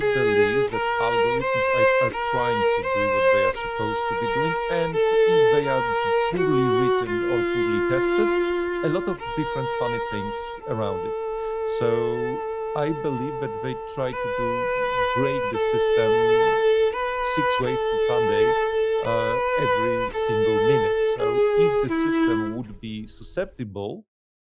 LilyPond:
\new Staff \with { instrumentName = "violin" } { \time 4/4 \tempo 4 = 85 gis'4 ais'4 c''4 ais'4 | c''4 ais'2 a'4 | ais'4 fis'4 f'2~ | f'4 ais'2 a'4~ |
a'1 | b'2 a'2 | b'4 a'2 b'4~ | b'8 a'4. gis'4 e'4 | }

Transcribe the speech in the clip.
believe that algorithms are, trying to do what they are supposed to be doing. And if they are poorly written or poorly tested, a lot of different funny things around it. So I believe that they try to do break the system six ways till Sunday uh, every single minute. So if the system would be susceptible